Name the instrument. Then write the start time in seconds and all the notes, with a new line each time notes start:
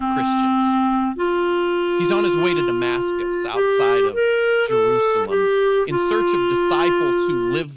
clarinet
0.00 C4
1.16 F4
3.53 G4
4.12 A#4
4.68 A4
5.28 G4
5.89 F4